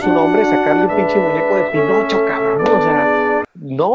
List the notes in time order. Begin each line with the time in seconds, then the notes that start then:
0.00 D4 F#4 F#5
0.87 G#3 B4 E5
1.72 A3 C#4 A4
2.58 B3 D4 D5
3.01 G#4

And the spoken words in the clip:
su nombre, sacarle un pinche muñeco de Pinocho, cabrón, o sea, no,